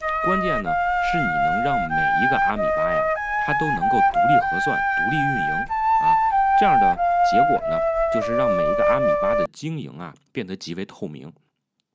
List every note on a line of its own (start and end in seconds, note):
0.00 0.63 D#5
0.64 1.89 F5
1.89 2.52 G5
2.55 3.15 D#5
3.15 3.78 G#5
3.80 4.12 G5
4.13 4.40 F5
4.40 5.67 G5
5.68 6.31 A5
6.31 6.94 G5
6.96 7.59 F5
7.60 8.20 E5
8.20 9.46 D5